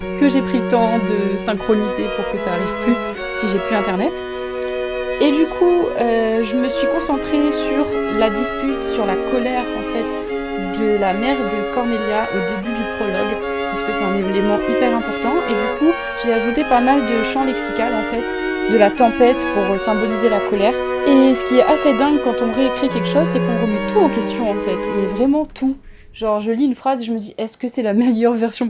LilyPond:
<<
  \new Staff \with { instrumentName = "violin" } { \time 4/4 \tempo 4 = 76 cis''2 dis''4 e''4 | fis''8 e''8 dis''2. | cis''4 dis''4 e''4 dis''4~ | dis''4 f''2 fis''4 |
gis''4 f''4 dis''4 f''4 | g''4 gis''8 fis''8 f''4 fis''4 | gis''4 fis''8 e''8 dis''4 e''4 | dis''4 cis''2 b'4 | }
  \new Staff \with { instrumentName = "violin" } { \time 4/4 ais'2 b'2 | cis''4 b'2. | cis''4 gis'2 g'4 | gis'2 cis''2 |
dis''4 cis''4 ais'8 c''8 cis''4~ | cis''4 dis''4 ais'2 | cis''2 b'4 cis''4 | b'2 ais'4 gis'4 | }
  \new Staff \with { instrumentName = "viola" } { \time 4/4 fis'2. gis'4 | fis'1~ | fis'8 e'8 dis'4 cis'4 ais4 | dis'4 cis'4 gis'4 ais'4 |
gis'2 fis'4 gis'4 | ais'4 gis'2 fis'4 | e'4 fis'2.~ | fis'4 gis'4 dis'2 | }
  \new Staff \with { instrumentName = "cello" } { \time 4/4 fis2 b8 ais8 gis4 | ais4 b2. | ais4 c'4 cis'2 | c'4 cis'2 ais4 |
c'4 cis'4 dis'4 cis'8 b8 | ais4 c'4 d'4 dis'4 | cis'8 b8 ais4 b4 ais4 | b4 f4 g4 gis4 | }
>>